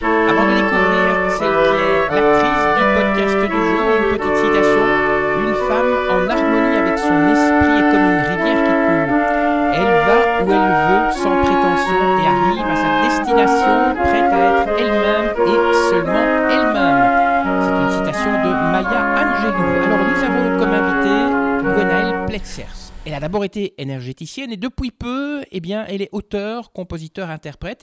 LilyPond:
<<
  \new Staff \with { instrumentName = "flute" } { \time 4/4 \tempo 4 = 86 cis''4 d''4 e''4 fis''4 | e''2 d''2~ | d''4 e''4 fis''2 | e''4 f''2 fis''4 |
gis''4 ais''4 gis''4 fis''4 | f''4 dis''4 cis''4 dis''4 | f''4 dis''2 cis''4~ | cis''4 ais'4 gis'4 ais'4 | }
  \new Staff \with { instrumentName = "oboe" } { \time 4/4 a'2 b'8 cis''8 d''4~ | d''4 cis''4 a'2 | b'4 a'2.~ | a'2 d''4 ais'4 |
cis''2 c''4 ais'4 | gis'8 ais'8 c''4 ais'4 gis'8 fis'8 | f'4 ais'4 gis'8 fis'8 f'4 | gis'4. fis'4 f'8 fis'4 | }
  \new Staff \with { instrumentName = "clarinet" } { \time 4/4 e'4 fis'4 g'4 a'4 | b'8 g'8 e'8 a'16 g'16 fis'2~ | fis'4 e'4 d'2 | e'4 d'4 ais'4 dis'4 |
f'4 fis'8 f'8 dis'4 cis'8 dis'8 | f'8 g'8 gis'4 f'4 dis'4 | cis'2 c'4 gis4 | cis'1 | }
  \new Staff \with { instrumentName = "bassoon" } { \time 4/4 a8 g8 fis4 e4 d4 | g4 a4 d2 | b4 cis'4 d'2 | cis'4 d'4 ais4 dis'4 |
cis'4 fis4 gis4 ais8 c'8 | cis'4 gis4 ais4 c'4 | cis'4 fis4 gis4 cis4 | f4 fis4 cis4 fis4 | }
>>